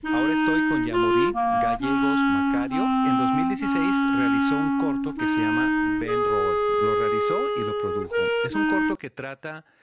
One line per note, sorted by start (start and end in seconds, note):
0.03 0.90 D#4
0.90 1.33 F4
1.33 1.77 A#3
1.79 2.68 C#4
2.68 3.57 C4
3.58 5.15 C#4
5.16 6.04 D#4
6.04 8.06 G#4
8.10 8.50 A#4
8.50 8.95 D#4